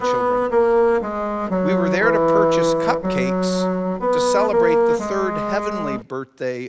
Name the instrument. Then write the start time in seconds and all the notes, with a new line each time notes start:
bassoon
0.00 B3
0.50 A#3
1.01 G#3
1.50 F#3
1.99 E3
3.02 F#3
4.00 B3
4.50 A#3
4.98 G#3